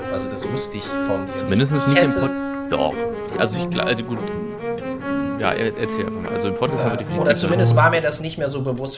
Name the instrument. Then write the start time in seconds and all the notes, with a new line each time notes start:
double bass
0.00 C4
0.44 G#3
0.87 C#4
1.27 C4
1.69 C#4
2.70 C4
2.92 A#3
3.12 G#3
3.35 F#3
3.54 F3
3.73 F#3
4.18 G#3
4.59 A#3
4.79 C4
5.00 C#4
5.43 G#3
5.83 A3
6.26 A#3
6.66 D#3
7.08 F3
7.52 A#2